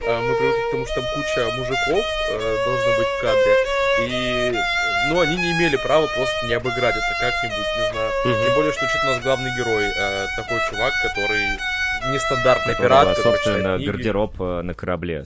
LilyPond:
\new Staff \with { instrumentName = "violin" } { \time 4/4 \tempo 4 = 140 ais'2 dis''2 | f''8 dis''4 cis''2 c''8~ | c''8 cis''4 dis''4 f''4. | fis''8 gis''4 dis''2 f''8~ |
f''4. dis''4 cis''4.~ | cis''8 e''4 fis''2~ fis''8~ | fis''8 e''8 fis''4 g''4 fis''4 | e''2 d''2 | }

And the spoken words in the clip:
мы привыкли к тому, что там куча мужиков э, должны быть в кадре, и, ну, они не имели права просто не обыграть это как-нибудь, не знаю. Мгм. Тем более, что учит у нас главный герой, э, такой чувак, который нестандартный Которого, пират, который собственно, книги. гардероб э, на корабле.